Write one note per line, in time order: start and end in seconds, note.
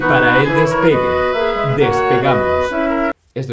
0.00 0.46 B3
0.00 0.44 D#4
0.00 0.44 F#4
0.00 0.64 B4
0.44 0.89 E3
0.44 0.90 E4
0.44 0.66 G#4
0.64 0.91 A#4
0.64 0.86 C#5
0.89 1.33 B3
0.89 1.35 F#4
0.89 1.80 B4
0.89 1.33 D#5
1.33 1.54 A#3
1.33 1.80 G#4
1.33 1.78 E5
1.54 1.77 G#3
1.78 2.23 A#3
1.78 2.69 F#4
1.78 2.24 C#5
1.78 2.22 F#5
2.22 2.67 B3
2.22 2.89 B4
2.22 2.67 D#5
2.69 3.12 C#4
2.69 3.12 E4
2.69 3.12 E5
2.89 3.12 A#4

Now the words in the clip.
para el despegue. Despegamos. Esto